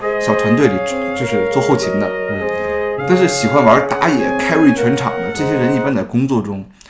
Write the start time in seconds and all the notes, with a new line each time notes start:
0.00 G#3 G#4 C5 D#5
0.59 C#4 C#5 F5
0.89 C4
1.20 A#3 A#4
1.49 G#3
1.78 F#3 D#5
2.37 G#3 G#4 C5
2.97 C#3 C#5 F5
3.55 C#4
3.88 F#5
4.18 C4 G#5
4.75 A#3 A#4 F#5
5.37 G#3 D#4 C5